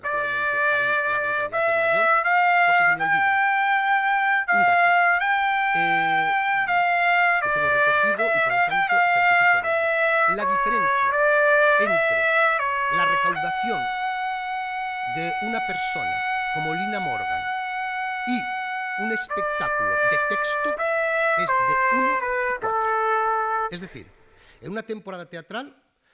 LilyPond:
\new Staff \with { instrumentName = "trumpet" } { \time 4/4 \tempo 4 = 81 d''2 e''4 f''4 | g''2 f''4 g''4~ | g''4 f''4 d''4 e''8 f''16 g''16 | f''4 e''4 cis''4 d''4 |
e''4 cis''4 fis''2~ | fis''1~ | fis''2 d''2 | e''4 c''4 b'8 a'4. | }